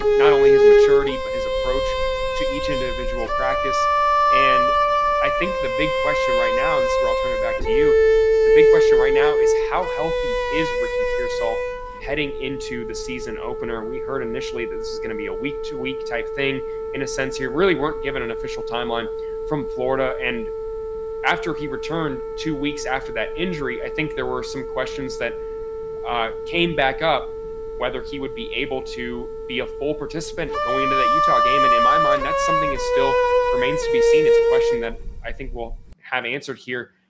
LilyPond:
\new Staff \with { instrumentName = "viola" } { \time 4/4 \tempo 4 = 55 gis'4 c''2 d''4~ | d''4 c''2 a'4~ | a'4 b'2 a'4~ | a'1~ |
a'1~ | a'1~ | a'1 | d''4. cis''8 b'4 ais'4 | }